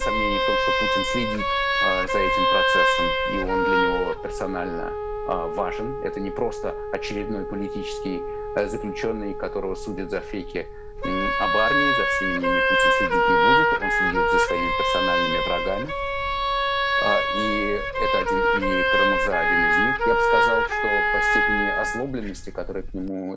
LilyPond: \new Staff \with { instrumentName = "oboe" } { \time 4/4 \tempo 4 = 87 c''2 cis''4 c''4~ | c''4 ais'4 gis'2~ | gis'1~ | gis'1 |
cis''2 c''4 ais'4 | gis'8 ais'8 c''2 cis''4~ | cis''2 c''8 ais'8 c''4 | gis'4 ais'4 gis'2 | }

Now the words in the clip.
сомнений в том, что Путин следит а, за этим процессом, и он для него персонально а, важен. Это не просто очередной политический э, заключенный, которого судят за фейки об армии, за всеми ними Путин следить не будет, он следит за своими персональными врагами. А, и это один, и Карамурза один из них. Я бы сказал, что по степени озлобленности, которая к нему